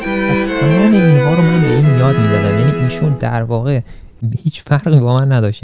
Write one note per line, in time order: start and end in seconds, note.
0.00 0.48 G3
0.00 1.36 E4
0.00 0.47 B4
0.00 0.45 G5
0.46 0.91 A3
0.46 0.92 C5
0.46 0.68 F#5
0.69 0.79 G5
0.79 0.90 A5
0.91 1.36 B3
0.91 1.60 B4
0.91 1.15 G5
1.16 1.82 F#5
1.36 1.82 B2
1.36 1.82 D#4
1.60 1.83 A4
1.82 3.19 E3
1.82 3.20 B3
1.82 3.21 G#4
1.82 3.18 E5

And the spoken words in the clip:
و تمام اینها رو من به این یاد می‌دادم. یعنی ایشون در واقع هیچ فرقی با من نداشت.